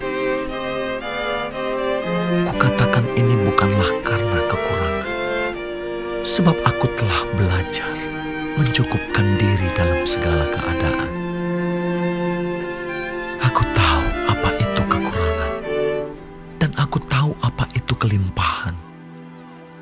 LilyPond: <<
  \new Staff \with { instrumentName = "violin" } { \time 4/4 \tempo 4 = 119 c''4 dis''4 f''4 dis''8 d''8 | dis''4 d''4 c''2 | d''4 e''4 f''4 d''4~ | d''2. g''4~ |
g''4. gis''8 ais''4 gis''4 | g''2 a''2~ | a''4. g''8 a''4. g''8 | f''4 e''8 f''16 g''16 e''4 d''4 | }
  \new Staff \with { instrumentName = "violin" } { \time 4/4 g'4 c''4 d''4 c''4~ | c''4 b'4 g'4. a'8 | ais'2 c''4 ais'4~ | ais'1~ |
ais'2. c''4 | d''4 c''2.~ | c''2. e''4~ | e''8 d''4 cis''16 b'16 cis''4 a'4 | }
  \new Staff \with { instrumentName = "viola" } { \time 4/4 dis'4 g'4 gis'4 g'4 | gis'8 f'8 d'8 dis'16 f'16 dis'2 | f'4 g'4 f'2~ | f'2. dis'4~ |
dis'2 f'4 dis'8 f'8~ | f'4 e'4 f'2~ | f'2. e'4 | f'8 a'8 ais'8 e'8 a'8 g'8 fis'4 | }
  \new Staff \with { instrumentName = "cello" } { \time 4/4 c'2 b4 c'4 | f4 g4 c4 c'4 | ais4 a8 g8 a4 ais4~ | ais2 ais,4 dis4~ |
dis4 dis'4 d'4 c'4 | ais4 c'4 f2~ | f4 f'4. e'8 d'8 cis'8 | d'4 g4 a4 d4 | }
>>